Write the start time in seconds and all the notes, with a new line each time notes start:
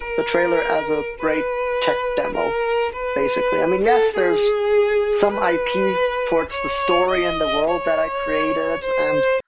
0.00 A#4
1.18 B4
2.33 A#4
2.93 B4
3.84 A4
4.13 G#4
5.29 B4
6.50 C#5
7.08 D#5
7.67 C#5
8.82 C5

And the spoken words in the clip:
the trailer as a great tech demo, basically. I mean, yes, there's some IP towards the story and the world that I created, and